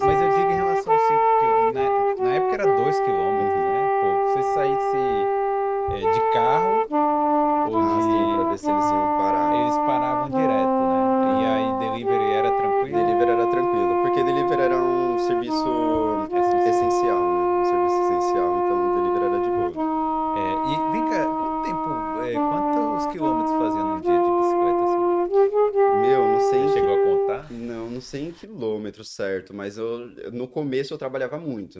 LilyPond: \new Staff \with { instrumentName = "saxophone" } { \time 4/4 \tempo 4 = 70 g'4 a'4 g'8 fis'8 g'4~ | g'2. a'4 | d'4 e'4 d'2 | c'2 g'4 f'4~ |
f'2 dis'4 f'4~ | f'2. dis'4~ | dis'2 d'4 dis'4 | f'4. g'16 gis'16 g'2 | }